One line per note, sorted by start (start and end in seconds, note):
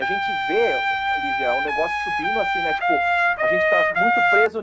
0.00 1.67 G5
1.67 2.23 G#5
2.23 2.79 G5
2.80 3.36 F5
3.37 3.93 D#5
3.95 4.46 F5